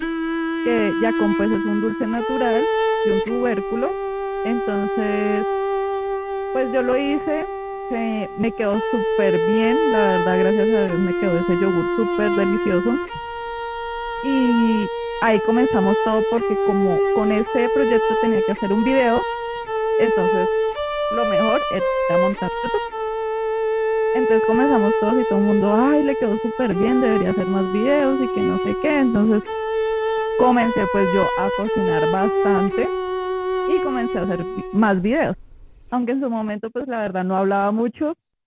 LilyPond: \new Staff \with { instrumentName = "violin" } { \time 4/4 \tempo 4 = 55 e'2 a'4 g'4~ | g'1 | a'2 f'2 | ais'2 a'4 g'4 |
a'4 ais'4 a'4 d''4 | c''8 ais'8 a'2.~ | a'8 g'8 fis'2 a'4 | b'4 a'8 g'8 fis'2 | }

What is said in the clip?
que yacón pues es un dulce natural de un tubérculo entonces, pues yo lo hice, me quedó súper bien, la verdad, gracias a Dios me quedó ese yogur súper delicioso. Y ahí comenzamos todo porque como con ese proyecto tenía que hacer un video, entonces lo mejor era montar YouTube. Entonces comenzamos todos y todo el mundo, ay, le quedó súper bien, debería hacer más videos y que no sé qué. Entonces comencé pues yo a cocinar bastante y comencé a hacer más videos. Aunque en su momento pues la verdad no hablaba mucho,